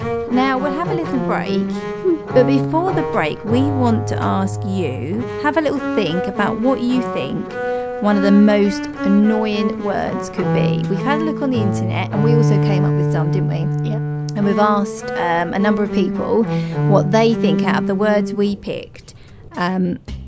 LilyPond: \new Staff \with { instrumentName = "double bass" } { \time 4/4 \tempo 4 = 104 ais8 gis8 fis8 dis16 fis16 f8 g8 gis4 | cis4 dis4 gis,2~ | gis,4 gis4 cis'8 b8 a8 gis8 | fis4 b4 cis'4 d'8 cis'8 |
b8 a8 gis8 fis8 e4 a4 | a,4 d2.~ | d4 a4 b4 a8 g8 | fis8 e8 d4 g2 | }